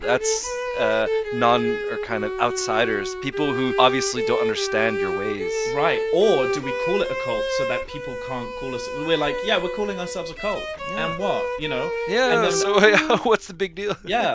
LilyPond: \new Staff \with { instrumentName = "violin" } { \time 4/4 \tempo 4 = 145 gis'8 a'8 b'4. a'8 gis'4~ | gis'4 fis'2. | g'2 a'4 g'4~ | g'4 a'2 g'4 |
b'4 c''2 b'4~ | b'1~ | b'4 e''8 dis''8 cis''4 b'4 | ais'4. gis'8 g'4 dis'4 | }